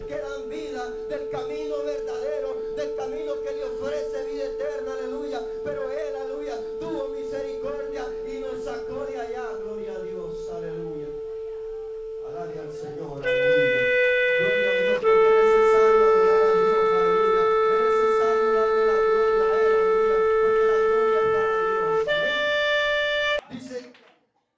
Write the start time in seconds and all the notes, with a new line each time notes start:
0.00 A4
13.23 B4
15.02 A4
22.06 D5